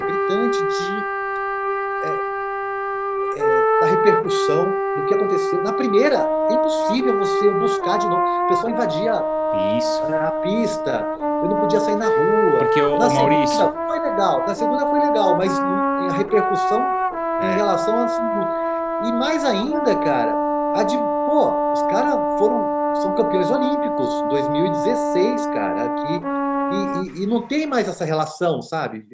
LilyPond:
\new Staff \with { instrumentName = "trombone" } { \time 4/4 \tempo 4 = 71 g'1 | a'4 g'2~ g'16 dis'8.~ | dis'16 g'4 f'4 dis'4.~ dis'16~ | dis'4~ dis'16 d'4 a'4 d'8.~ |
d'16 e'4 d'4 cis'4 fis'8.~ | fis'16 e'2. d'8.~ | d'1~ | d'2. cis'4 | }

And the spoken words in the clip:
Gritante de. É, é, da repercussão do que aconteceu. Na primeira, é impossível você buscar de novo. O pessoal invadia Isso. a pista, eu não podia sair na rua. Porque, o, na o Maurício. Segunda, foi legal, na segunda foi legal, mas a repercussão é. em relação a. Assim, e mais ainda, cara, a de. Pô, os caras foram. São campeões olímpicos, 2016, cara, aqui. E, e, e, não tem mais essa relação, sabe?